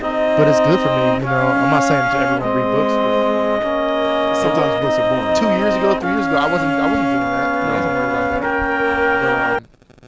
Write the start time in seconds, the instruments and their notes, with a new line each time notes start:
0.00 cello C4, trombone D#4, trumpet G#4, clarinet D#5
1.20 trombone C#4, cello C#4, clarinet F5
2.40 cello G#3, trombone C4, clarinet D#5
3.61 cello A#3, trombone C#4
4.80 cello C4, trombone D#4
6.01 trombone C#4, cello C#4, clarinet F5
7.22 cello B3
8.41 cello A#3, trumpet A#4, clarinet G5